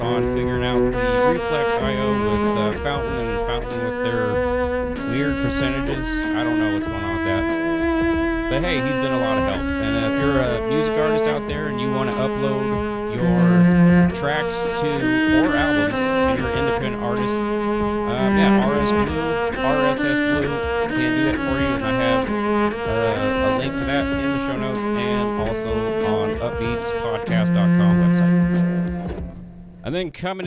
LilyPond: \new Staff \with { instrumentName = "cello" } { \time 4/4 \tempo 4 = 66 b,4 b8 ais8 gis4 ais4 | b4. cis'4 dis'4 e'8~ | e'4. c'4 cis'4 a8~ | a8 gis2 f4 ais8~ |
ais8 dis'8 d'8 c'8 ais8 gis4. | g8 gis8 ais8 c'8 d'8 ais8 dis'8 cis'8 | c'8 gis8 ais8 c'8 cis'4 gis4 | a4 ais4 f2 | }